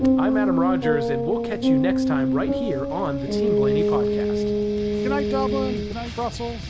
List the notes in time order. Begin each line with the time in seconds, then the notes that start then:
0.00 C4
0.81 A#3
1.62 C4
2.46 C#4
3.27 G#3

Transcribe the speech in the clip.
I'm Adam Rogers, and we'll catch you next time right here on the Team Blaney podcast. Good night, Dublin. Good night, Brussels.